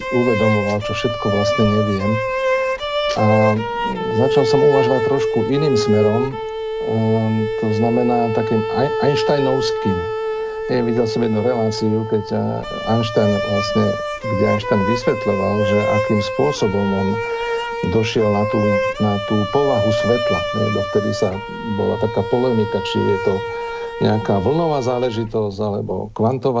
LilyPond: \new Staff \with { instrumentName = "violin" } { \time 4/4 \tempo 4 = 76 c''4 d''4. c''4 d''8 | c''8 ais'8 a'2 gis'4 | a'1~ | a'1 |
d''2 c''8 b'8 c''4~ | c''4 ais'2 c''4 | d''2. ais'4~ | ais'1 | }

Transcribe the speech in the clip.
uvedomoval, čo všetko vlastne neviem. A začal som uvažovať trošku iným smerom, to znamená takým Einsteinovským. Ja videl som jednu reláciu, keď e, Einstein vlastne kde Einstein vysvetľoval, že akým spôsobom on došiel na tú, na tú povahu svetla. Dovtedy sa bola taká polemika, či je to nejaká vlnová záležitosť alebo kvantová